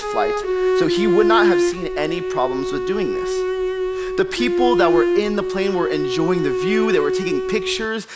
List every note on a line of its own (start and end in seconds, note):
0.00 0.43 G#4
0.43 0.86 F#4
0.86 1.73 F4
1.73 4.34 F#4
4.36 5.22 F4
5.22 7.83 F#4